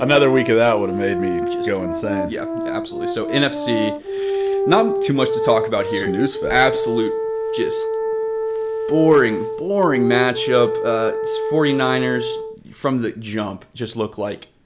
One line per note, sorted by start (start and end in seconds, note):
0.00 0.57 E4
0.62 1.76 F4
1.76 2.02 E4
2.02 2.30 D4
2.31 2.88 E4
2.89 3.17 F4
3.17 3.45 E4
3.45 4.02 D4
4.04 5.14 G4
5.14 5.71 A4
5.76 6.04 A#4
6.04 6.31 G4
6.31 9.74 A4
9.75 10.31 G4
10.31 12.60 A4